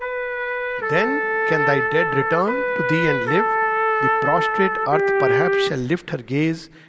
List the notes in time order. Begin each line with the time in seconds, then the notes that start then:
0.00 B4
0.81 A4
2.47 B4
3.26 A4
4.91 G4